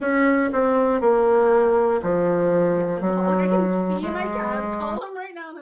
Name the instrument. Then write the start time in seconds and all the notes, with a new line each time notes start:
bassoon
0.00 C#4
0.52 C4
1.00 A#3
2.02 F3
3.00 F#3
4.01 G#3